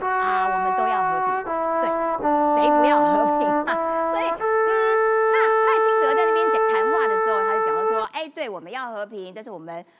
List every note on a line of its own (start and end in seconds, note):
0.00 1.45 F#4
1.45 2.19 E4
2.21 3.66 D4
3.66 4.39 E4
4.39 8.05 A4